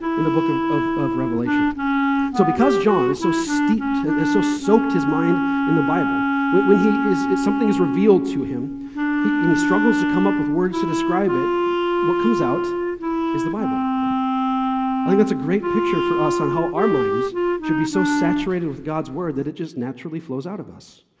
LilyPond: \new Staff \with { instrumentName = "clarinet" } { \time 4/4 \tempo 4 = 104 e'2~ e'8 d'8 cis'4 | b8 g'8 fis'8 e'8 d'8 cis'8 d'4 | cis'1~ | cis'2.~ cis'8 d'8~ |
d'2~ d'8 e'4 f'8~ | f'2~ f'8 e'4 c'8~ | c'2. f'4~ | f'4 g'4 f'8 dis'8 d'4 | }